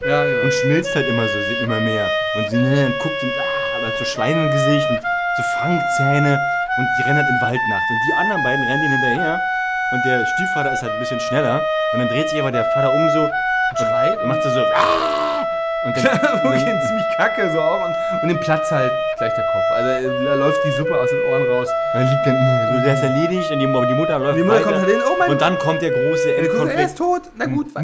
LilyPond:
\new Staff \with { instrumentName = "clarinet" } { \time 4/4 \tempo 4 = 72 b'4 cis''4 dis''4 cis''4~ | cis''4 dis''4 f''2 | fis''4 a''4 gis''4 fis''4~ | fis''4 dis''2 e''4 |
fis''8 e''8 dis''4 e''2~ | e''2 dis''4 e''4 | cis''4 b'4 e''2 | dis''4 cis''2 b'4 | }